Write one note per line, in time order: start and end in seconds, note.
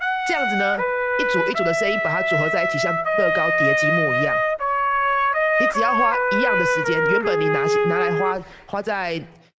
0.00 0.76 F#5
0.77 1.53 B4
1.54 3.04 E5
3.04 4.56 D#5
4.59 5.33 C#5
5.33 5.71 D#5
5.73 6.11 C#5
6.11 6.84 B4
6.84 7.22 A#4
7.23 8.37 G#4